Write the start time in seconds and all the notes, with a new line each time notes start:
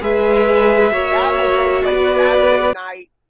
0.00 G#3 G#4 B4 E5
0.91 A#3 F#4 C#5
1.83 B3 B4 D5